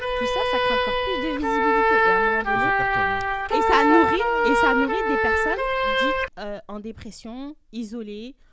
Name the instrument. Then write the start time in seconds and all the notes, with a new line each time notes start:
oboe
0.00 B4
1.42 A4
2.44 G4
3.50 A4
4.18 A#4
4.87 A4
5.57 C5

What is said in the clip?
Tout ça, ça crée encore plus de visibilité. Et à un moment Et donné, ça cartonne. hein. et ça nourrit et ça nourrit des personnes dites euh, en dépression, isolées,